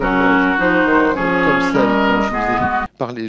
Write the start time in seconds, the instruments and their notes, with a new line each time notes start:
0.00 bassoon F#3, clarinet C#4, oboe F#4, flute A#4
0.57 bassoon F3, clarinet D#4, flute C5
0.85 bassoon D#3
1.14 bassoon F3, clarinet C#4, oboe G#4, flute C#5
1.72 bassoon G3, oboe A#4, flute D#5
2.29 bassoon G#3, clarinet B3, oboe G#4
2.61 oboe F#4